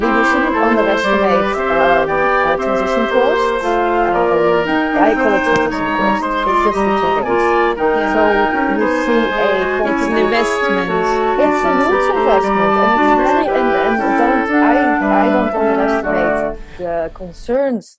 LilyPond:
<<
  \new Staff \with { instrumentName = "flute" } { \time 4/4 \tempo 4 = 116 c''2 d''4 e''8 f''8 | g''4 e''4 c''4 f''4 | d''4 g''2 ais''4 | c'''4 ais''4 gis''4 g''4~ |
g''4 gis''2.~ | gis''4 a''2 ais''4~ | ais''8 a''4. g''2 | fis''4 e''2 d''4 | }
  \new Staff \with { instrumentName = "oboe" } { \time 4/4 g'4 a'8 c''4 b'8 c''4 | d''4 c''2. | ais'2 c''4 cis''4 | c''8 d''8 dis''4 d''4 ais'4~ |
ais'4 c''2 cis''4~ | cis''2 d''4. c''8 | d''4. c''8 b'4 a'4~ | a'4 b'4 a'8 g'8 fis'4 | }
  \new Staff \with { instrumentName = "clarinet" } { \time 4/4 e'2 g'2~ | g'2. f'4~ | f'4 dis'2.~ | dis'8 f'8 g'4 f'4 dis'4~ |
dis'2 gis'8 fis'8 e'8 fis'8 | gis'4 fis'2 g'4~ | g'4 fis'4 g'4 e'4 | d'2 cis'4 a4 | }
  \new Staff \with { instrumentName = "bassoon" } { \time 4/4 c'8 b8 a4 g4 c'4 | b4 c'4 ais4 a4 | ais4 dis'8 d'8 c'8 ais8 gis8 g8 | gis4 g8 gis8 ais4 dis4 |
dis'8 cis'8 b8 ais8 gis4 cis'8 dis'8 | e'8 cis'8 a4 d'8 cis'8 b8 a8 | g4 d'4 e'4 cis'4 | d'4 g4 a4 d4 | }
>>